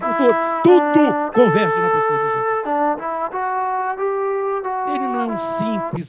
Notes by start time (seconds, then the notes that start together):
0.01 E4
0.66 D4
1.32 A4
2.64 D4
2.98 E4
3.31 F#4
3.97 G4
4.63 F#4
5.27 E4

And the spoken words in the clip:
e futuro. Tudo converge na pessoa de Jesus. Ele não é um simples